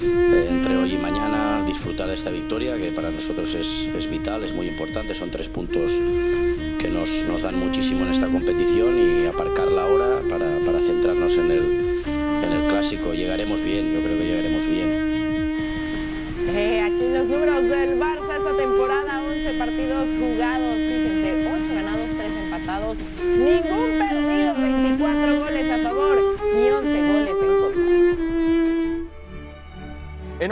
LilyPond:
\new Staff \with { instrumentName = "viola" } { \time 4/4 \tempo 4 = 66 f'8 c'8 d'4 dis'2~ | dis'2~ dis'16 f'4 dis'8.~ | dis'16 c'4 f'4 g'4 f'8.~ | f'4~ f'16 d'4 dis'4.~ dis'16~ |
dis'2 f'2 | g'4 dis'2.~ | dis'4. f'8 dis'8 d'8 c'8 d'8 | dis'8 g'8 gis'8 d'8 g'8 f'8 e'4 | }